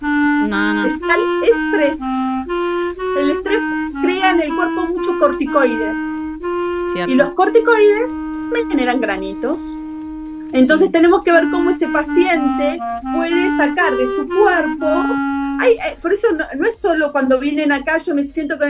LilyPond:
\new Staff \with { instrumentName = "clarinet" } { \time 4/4 \tempo 4 = 122 d'4 dis'4 f'4 dis'4 | c'4 f'4 fis'4 dis'4 | cis'8 dis'8 e'4 f'4 dis'4~ | dis'4 f'2 dis'4~ |
dis'1~ | dis'2. d'4 | dis'8 d'8 c'4 ais8 c'8 d'4 | g'4 f'8 dis'8 cis'2 | }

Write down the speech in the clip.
No, no. Está el estrés. El estrés crea en el cuerpo mucho corticoides. Cierto. Y los corticoides me generan granitos. Entonces Sí. tenemos que ver cómo ese paciente puede sacar de su cuerpo. Ay, eh, por eso no, no es solo cuando vienen acá, yo me siento con